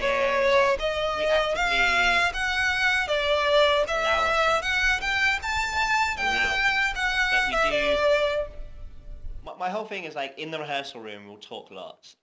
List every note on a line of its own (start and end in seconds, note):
0.00 0.77 C#5
0.79 1.55 D#5
1.55 2.32 F5
2.33 3.07 F#5
3.07 3.84 D5
3.87 4.62 E5
4.62 5.00 F#5
5.01 5.39 G5
5.42 6.16 A5
6.16 6.93 G5
6.95 7.52 F#5
7.52 7.70 E5
7.70 8.47 D5